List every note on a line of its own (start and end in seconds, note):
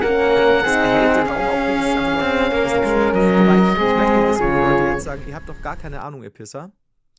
0.00 0.65 A#3
0.00 0.64 C#4
0.00 0.63 A#4
0.00 1.25 F#5
0.63 1.25 C4
0.63 1.26 D#4
0.63 2.50 G#4
1.25 2.19 C#4
1.25 3.77 C#4
1.25 3.13 F5
2.20 2.51 C4
2.51 2.82 A#3
2.51 3.76 A#4
2.84 3.12 G#3
3.12 3.75 F#3
3.12 4.39 D#5
3.76 4.38 G#3
3.76 4.38 C4
3.76 5.01 G#4
4.38 5.01 C#3
4.38 5.01 F4
4.38 5.02 C#5